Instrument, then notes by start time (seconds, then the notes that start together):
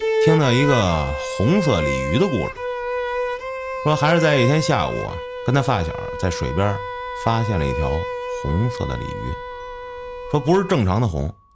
violin
0.00 A4
0.41 B4
0.85 C5
2.55 B4
3.39 C5
5.08 B4